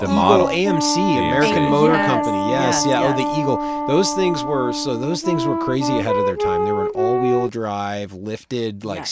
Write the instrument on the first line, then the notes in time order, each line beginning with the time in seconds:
saxophone
0.00 C#4
0.59 D4
5.19 E4
5.77 D4
6.06 B4
6.33 G#4
6.90 F#4